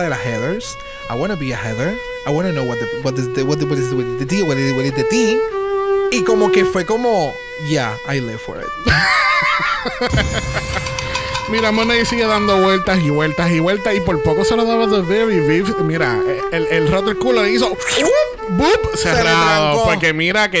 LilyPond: \new Staff \with { instrumentName = "viola" } { \time 4/4 \tempo 4 = 98 b'4 cis''4. b'4. | ais'4 fis'2 b'4 | a'4 g'4 fis'4 b'4~ | b'2 d''2 |
c''1 | d''4 c''4. b'8 a'4 | g'8 b'8 a'8 g'8 fis'8. g'16 a'8. g'16 | fis'4 b'4 a'2 | }